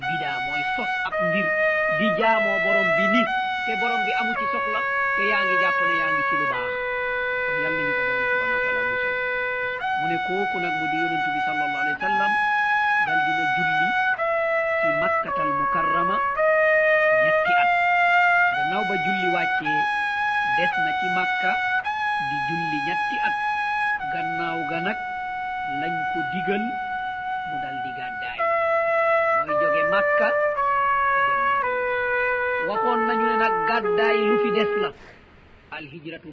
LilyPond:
\new Staff \with { instrumentName = "trumpet" } { \time 4/4 \tempo 4 = 55 fis''4 dis''4 e''4 fis''4 | cis''2 b'2~ | b'4 fis''2 gis''4 | fis''4 e''4 cis''4 dis''4 |
f''4 fis''4 gis''4 fis''4 | gis''2 fis''2~ | fis''2 e''4 d''4 | cis''4 b'4 a'4 gis'4 | }